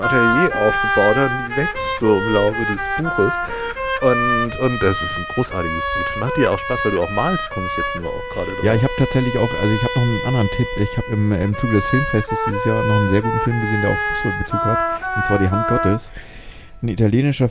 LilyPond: \new Staff \with { instrumentName = "oboe" } { \time 4/4 \tempo 4 = 120 f'4 g'2 gis'8 c''8 | ais'4 gis'8 g'8 f'4 ais'8 c''8 | d''4 dis''2 cis''4~ | cis''8 b'8 cis''4 dis''4 cis''4 |
b'1~ | b'2. cis''4~ | cis''8 a'8 b'4. a'8 gis'4~ | gis'4 e'4 fis'4 e'4 | }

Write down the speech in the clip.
Atelier aufgebaut hat und die wächst so im Laufe des Buches. Und, und das ist ein großartiges Buch. Das macht dir auch Spaß, weil du auch malst, komme ich jetzt nur auch gerade drauf. Ja, ich habe tatsächlich auch, also ich habe noch einen anderen Tipp. Ich habe im, im Zuge des Filmfestes dieses Jahr noch einen sehr guten Film gesehen, der auch Fußballbezug hat. Und zwar Die Hand Gottes. Ein italienischer